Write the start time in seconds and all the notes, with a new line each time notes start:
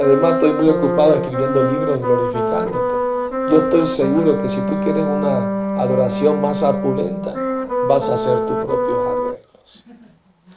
0.01 C4
0.66 F3
1.31 C4
2.02 B3
2.32 A3
2.71 B3
3.30 C4
4.00 G3
7.33 C4
7.68 B3
7.99 A3
8.66 B3